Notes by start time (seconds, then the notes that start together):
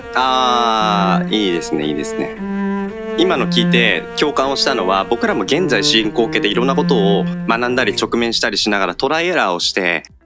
0.00 A#3
0.27 A3
0.80 F3
1.29 A#3
1.84 A3
2.38 G3
2.89 A3
3.37 F3
3.90 A#3
4.45 A3
4.98 A#3
5.47 D3
6.02 D#3
6.52 F3
7.57 A#2